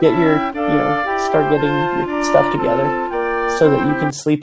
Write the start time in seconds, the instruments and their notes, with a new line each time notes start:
0.00 bassoon C#4, clarinet E4, oboe E5, flute A5
0.27 flute G5
0.52 bassoon D4, clarinet A4, oboe D5, flute F5
1.04 bassoon E4, clarinet G4, flute G5
1.31 oboe C5
1.55 clarinet F4, bassoon F4, flute A5
2.05 bassoon D4, oboe D5, flute A#5
2.56 bassoon C4, oboe A4, flute A5
3.10 bassoon A#3, oboe D5, flute G5
3.59 bassoon C4, clarinet E4, oboe C5
3.87 oboe G4